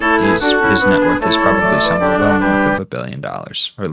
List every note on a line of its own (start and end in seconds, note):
0.00 0.40 A3
0.00 0.40 E4
0.00 0.19 A4
0.00 0.19 C#5
0.21 0.39 G#4
0.21 0.40 B4
0.39 0.60 D4
0.39 0.99 F#4
0.39 0.60 F#4
0.39 0.80 A4
0.60 0.79 C#4
0.60 0.80 E4
0.79 1.19 B3
0.79 1.21 D4
0.79 1.20 B4
1.00 1.19 G#4
1.19 1.40 A3
1.19 1.60 E4
1.19 1.99 A4
1.19 1.60 C#5
1.42 1.60 G3
1.60 1.80 F#3
1.60 2.00 A3
1.60 2.40 D5
1.81 1.98 E3
1.98 2.38 D3
1.98 2.79 D4
1.98 2.18 G4
2.18 2.38 F#4
2.40 2.79 G3
2.40 2.79 G4
2.40 2.79 B4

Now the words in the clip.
his his net worth is probably somewhere well north of a billion dollars, or at